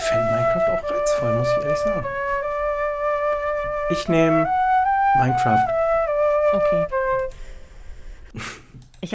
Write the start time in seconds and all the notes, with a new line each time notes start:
0.00 E5
0.82 D5
2.02 C#5
2.42 D5
4.06 E5
4.44 F#5
4.84 G5
5.26 F#5
5.66 E5
6.06 D5
6.90 C5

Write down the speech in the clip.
fände Minecraft auch reizvoll, muss ich ehrlich sagen. Ich nehme Minecraft. Okay. Ich